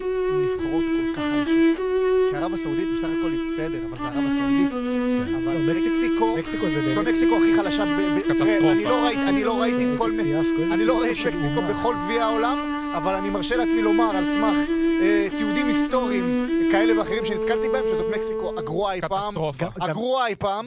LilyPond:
\new Staff \with { instrumentName = "viola" } { \time 4/4 \tempo 4 = 102 fis'4 e'4 d'8 e'8 fis'4 | e'2~ e'8. d'16 cis'4 | b4 e'2 dis'4 | e'4 d'4 e'4 d'8 cis'8 |
b4 e'2 d'4~ | d'2. e'4 | d'4 e'4 d'4 b4 | e'4 a2. | }